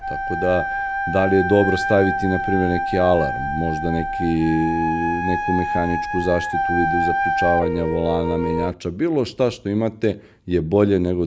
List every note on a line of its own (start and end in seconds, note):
0.00 4.36 G5
4.36 6.52 G#5
6.52 7.60 G5
7.60 8.69 A#4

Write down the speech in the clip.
Tako da da li je dobro staviti, na primjer, neki alarm, možda neki, neku mehaničku zaštitu u vidu zaključavanja volana, menjača, bilo šta što imate je bolje nego